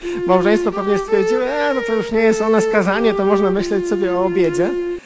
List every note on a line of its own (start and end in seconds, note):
0.02 0.72 F4
0.72 1.07 G4
1.08 1.42 A4
1.42 2.13 A#4
2.14 2.84 A4
2.84 3.55 G4
3.56 4.99 F4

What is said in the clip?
małżeństwo pewnie stwierdziły, e, no to już nie jest ona skazanie, to można myśleć sobie o obiedzie.